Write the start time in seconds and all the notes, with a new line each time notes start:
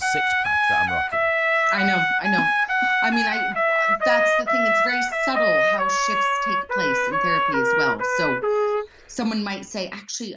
0.00 F#5
0.44 G#5
0.87 F#5
1.11 E5
1.77 F#5
2.23 G#5
2.68 F#5
3.12 G#5
3.32 F#5
3.55 E5
4.00 D#5
4.46 E5
4.88 F#5
5.11 E5
5.34 D#5
5.78 C#5
6.69 B4
7.11 C#5
7.53 A#4
7.99 B4
8.42 G#4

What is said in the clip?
six pack that I'm rocking. I know, I know. I mean, I that's the thing. It's very subtle how shifts take place in therapy as well. So someone might say, actually,